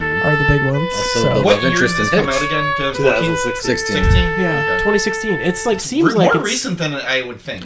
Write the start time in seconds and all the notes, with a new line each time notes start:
0.00 A4
0.72 B4
1.48 C#5
1.81 D5
2.22 C#5
2.93 B4
3.62 A4